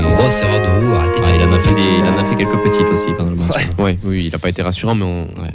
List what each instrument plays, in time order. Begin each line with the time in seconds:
0.00 cello G#3, saxophone G#4, viola C5, trumpet D#5
0.42 saxophone F#4
0.81 cello A#3, saxophone F4, viola A#4, trumpet C#5
1.26 cello G#3
1.61 cello G3, saxophone D#4
2.41 cello G#3, viola G#4, trumpet C5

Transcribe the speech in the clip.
Et... Grosse erreur de roue, arrêtez de Ah, il, en a fait des, il en a fait quelques petites aussi pendant le match. Ouais. Ouais, oui, il n'a pas été rassurant, mais on, Ouais.